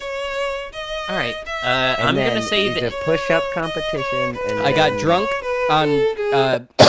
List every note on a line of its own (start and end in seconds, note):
0.00 0.72 C#5
0.72 1.44 D#5
1.46 2.14 E5
2.14 2.87 D#5
2.90 3.62 C#5
3.63 3.96 D#5
3.96 4.32 C#5
4.34 5.06 B4
5.07 5.42 C#5
5.42 5.78 B4
5.80 6.16 A4
6.16 6.49 G#4